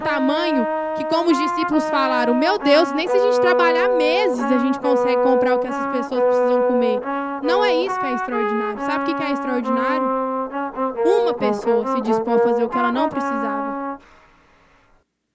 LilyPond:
\new Staff \with { instrumentName = "trombone" } { \time 4/4 \tempo 4 = 137 dis'2. f'4 | dis'2 cis'4 b4~ | b2 cis'4 b4~ | b4 cis'4 b2 |
cis'4 b4 fis'4 gis'4 | cis'2 c'2 | cis'8 c'8 ais4 gis8 ais8 c'8 a8 | ais4 f'8 dis'8 cis'2 | }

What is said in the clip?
tamanho que, como os discípulos falaram, meu Deus, nem se a gente trabalhar meses a gente consegue comprar o que essas pessoas precisam comer. Não é isso que é extraordinário. Sabe o que é extraordinário? Uma pessoa se dispor a fazer o que ela não precisava.